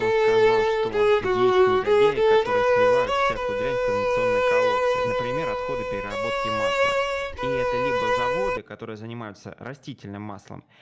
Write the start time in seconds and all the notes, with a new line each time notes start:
0.00 A4
0.92 G#4
1.24 F#4
1.84 G#4
2.15 A4
2.45 B4
3.06 C#5
3.35 B4
6.10 C#5
7.37 B4